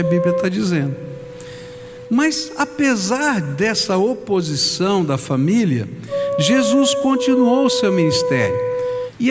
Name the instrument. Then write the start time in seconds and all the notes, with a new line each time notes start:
horn
0.00 C5
0.49 B4
6.07 C#5
7.11 B4